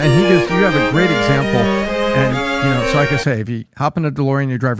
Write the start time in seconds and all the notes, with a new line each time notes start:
0.00 A#3 F4 D5 A#5
0.23 G#5
0.45 D#4 G4 A#4 G5
0.68 G#4 C5
0.92 G#3 A#4 D5 F5
1.40 G3 D#5
1.63 C#5
1.85 G#3 G#4 C5
2.31 C#4 C#5 F5
2.79 C4 A#4 G5
3.04 A#3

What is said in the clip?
And he gives you have a great example, and you know, so like I say, if you hop in a DeLorean, you drive